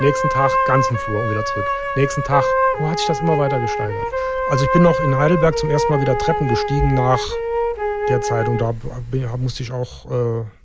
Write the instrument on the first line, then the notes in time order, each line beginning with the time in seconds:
flute
0.00 C5
0.93 C#5
2.31 C5
2.74 G#4
3.87 A#4
4.11 C5
5.50 A#4
5.90 G#4
7.29 A#4
7.77 G#4